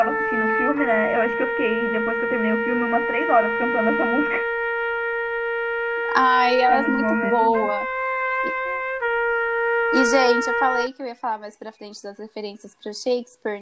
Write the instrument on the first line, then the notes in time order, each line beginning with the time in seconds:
trumpet
0.00 A4
0.77 A#4
7.54 C5
9.01 A#4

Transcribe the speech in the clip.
tava assistindo o filme, né? Eu acho que eu fiquei, depois que eu terminei o filme, umas três horas cantando essa música. Ai, ela É é, muito muito bom mesmo, boa. E, e, gente, eu falei que eu ia falar mais pra frente das referências pro Shakespeare,